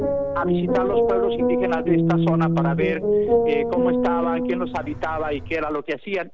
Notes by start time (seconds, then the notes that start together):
0.00 C#4
0.43 F3
0.67 B3
0.92 A#3
1.38 B3
1.85 E3
2.78 F#3
3.01 G#3
3.27 A#3
3.75 B3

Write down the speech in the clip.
a visitar los pueblos indígenas de esta zona para ver eh, cómo estaban, quién los habitaba y qué era lo que hacían.